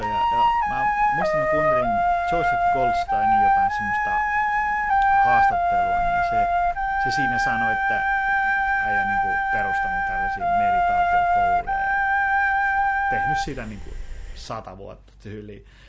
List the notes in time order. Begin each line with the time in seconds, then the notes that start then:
0.00 A#5
0.61 G#5
1.21 D#5
1.82 F5
3.07 G5
3.68 G#5
4.90 G5
5.51 F5
6.74 G5
10.39 F5
11.65 G5